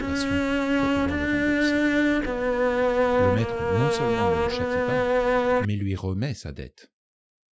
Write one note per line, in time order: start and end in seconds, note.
0.00 1.09 C#4
1.09 2.22 D4
2.25 3.38 B3
3.38 4.50 A#3
4.50 5.63 B3